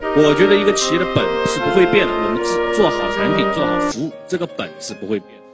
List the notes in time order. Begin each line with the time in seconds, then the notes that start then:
0.00 D#4 G4 A#4 D#5
0.36 D4
0.79 C4 C5
1.18 A#3
1.58 A3 F4 F5
1.96 D#5
2.34 A#3 A#4 D5
2.76 G#3
3.13 G3 G4 D#5
3.56 F3 D4 D5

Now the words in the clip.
我觉得一个企业的本是不会变的，我们做做好产品、做好服务，这个本是不会变。